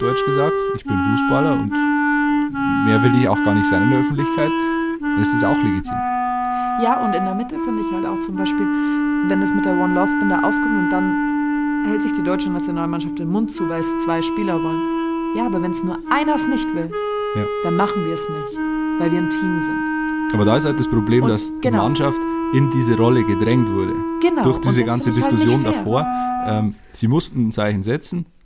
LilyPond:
\new Staff \with { instrumentName = "clarinet" } { \time 4/4 \tempo 4 = 72 g'4 cis'4 d'4 cis'4 | d'4 e'4 d'4 b4~ | b4 e'4 d'2~ | d'1~ |
d'16 e'2. dis'8.~ | dis'16 gis'2 dis'4.~ dis'16~ | dis'2 e'2~ | e'2 dis'4 b4 | }